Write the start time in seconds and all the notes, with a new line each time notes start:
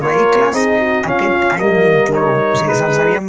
0.00 A#3 F4 A#4 C#5
0.52 C4 D#4 G#4 D#5
0.79 F#4
1.04 C#4 F4 F5
1.56 G3 A#3 A#4 D#5
2.13 D#4 C#5
2.64 G#3 G#4 B4